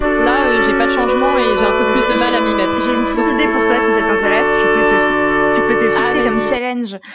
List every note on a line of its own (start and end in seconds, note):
0.00 0.52 D4
0.00 2.07 F#4
0.00 1.07 A4
0.00 3.15 D5
0.53 1.04 C#4
1.04 1.55 B3
1.04 3.15 B4
1.55 2.08 A3
2.09 3.15 G#3
2.09 4.19 E4
3.15 4.20 A3
3.15 6.57 A4
3.15 4.20 C#5
4.19 6.57 D3
4.19 6.56 F#4
4.19 6.57 D5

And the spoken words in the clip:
Là, euh, j'ai pas de changement et j'ai un peu plus de mal à m'y mettre. J'ai une petite idée pour toi, si ça t'intéresse. Tu peux te tu peux te ah, fixer comme challenge